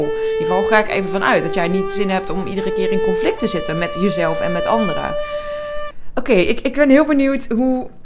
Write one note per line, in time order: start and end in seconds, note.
0.00 0.85 A4
0.87 2.55 G4
2.55 3.37 A4
3.37 5.91 D5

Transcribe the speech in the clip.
In ieder geval ga ik even vanuit dat jij niet zin hebt om iedere keer in conflict te zitten met jezelf en met anderen. Oké, ik, ik ben heel benieuwd hoe,